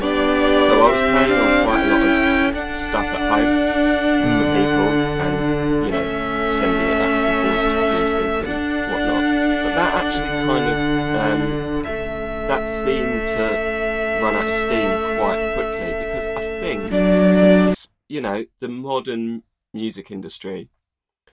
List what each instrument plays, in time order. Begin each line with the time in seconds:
0.00 cello B3, viola D4, violin G4 D5
0.83 cello C4, viola C4, violin E5
1.27 viola D4, violin F5
1.67 cello C#4, viola E4, violin A4 G5
2.53 cello D4, viola D4, violin F#5
4.24 cello D3
5.89 cello A3, viola C#4, violin E5
8.45 cello D4, viola D4, violin F#5
10.16 cello D3
11.83 cello A3, viola C#4, violin E5
16.90 cello F#3, viola D4, violin D5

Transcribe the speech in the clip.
So I was playing on quite a lot of stuff at home, Mm. for people and you know sending it backwards and forwards to producers and whatnot but that actually kind of um that seemed to run out of steam quite quickly because i think the, it's you know the modern music industry